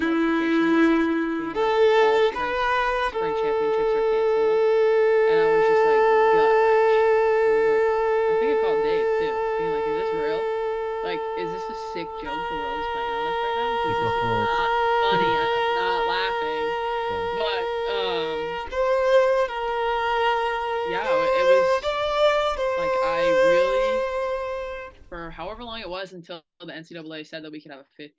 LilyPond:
\new Staff \with { instrumentName = "violin" } { \time 4/4 \tempo 4 = 77 e'2 a'4 b'4 | a'1~ | a'1~ | a'2.~ a'8. ais'16~ |
ais'1~ | ais'1 | c''4 ais'2 c''4 | d''4 c''2. | }